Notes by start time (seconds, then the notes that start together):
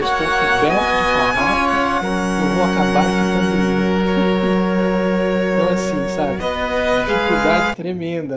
0.00 A#3 F#4 C#5 F#5
0.67 B3 D#5 G#5
1.34 C#4 F4 C#5
1.67 F#5
2.00 F#3 C#4 A#4
4.04 F#4 C#5
6.39 B3 B4 D#5
7.07 G#3 G#4 F5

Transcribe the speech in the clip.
estou coberto de farrapo eu vou acabar ficando nu. então, assim, sabe? Dificuldade tremenda,